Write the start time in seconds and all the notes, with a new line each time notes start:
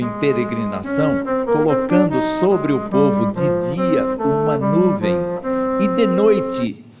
0.00 G#3
0.83 C#4
1.25 C4
1.46 A#3
1.68 C4
1.88 D4
2.09 D#4
2.49 G#3
2.90 G3
3.35 F3
3.76 C4
4.17 A3
4.59 G3
5.00 F3
5.42 C4